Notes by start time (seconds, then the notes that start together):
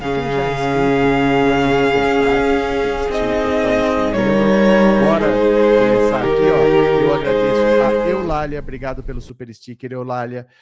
0.00 C#3 C#4 G#4 F5
2.04 C#4
3.09 C4 D#4 D#5
4.12 G3 A#4 C#5
5.17 G#3 G#4 C5
6.20 D#3 G4 A#4
7.23 G#3 G#4 C5